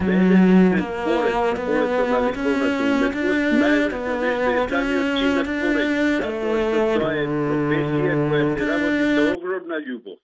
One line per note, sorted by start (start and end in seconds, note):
0.00 0.77 F#3
0.79 1.56 A#3
1.56 2.34 B3
2.34 3.12 C#4
3.13 3.90 D4
3.90 4.68 B3
4.69 5.45 C#4
5.45 6.22 D4
6.22 7.00 A3
7.02 8.58 D3
8.58 9.35 D4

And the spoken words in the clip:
За еден искрен творец на полето на ликовната уметност, најважно нешто е самиот чин на творење затоа што тоа е професија која се работи со огромна љубов.